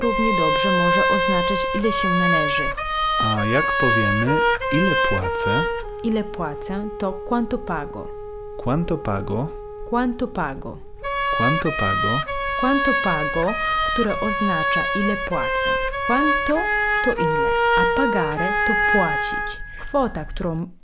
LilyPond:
\new Staff \with { instrumentName = "oboe" } { \time 4/4 \tempo 4 = 98 c''2. cis''4~ | cis''8 dis''4 cis''4. ais'8 c''8~ | c''8 ais'4 gis'2~ gis'8~ | gis'1~ |
gis'2 cis''4 dis''4 | cis''2 dis''4 cis''4~ | cis''4 c''4 cis''4 gis'4 | ais'2 gis'2 | }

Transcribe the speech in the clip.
równie dobrze może oznaczać ile się należy. a jak powiemy ile płacę, Ile płacę to quanto pago. quanto pago, Quanto pago. quanto pago, Quanto pago, które oznacza ile płacę. Quanto to ile, a pagare to płacić. Kwota, którą